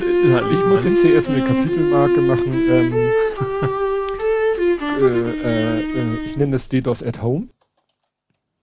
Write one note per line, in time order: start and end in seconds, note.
0.00 0.40 F4
0.40 0.82 G4
0.82 1.24 F4
1.24 1.66 C4
1.66 2.50 F4
2.52 2.91 E4
2.91 3.33 A4
3.36 4.19 G4
4.19 4.57 A4
4.57 4.78 F4
4.79 5.00 D4
5.00 5.11 G4
5.13 5.24 F4
5.25 6.51 D#4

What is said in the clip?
inhaltlich. Ich muss jetzt hier erstmal eine Kapitelmarke machen. Ähm, äh, äh, äh, ich nenne es DDoS at Home.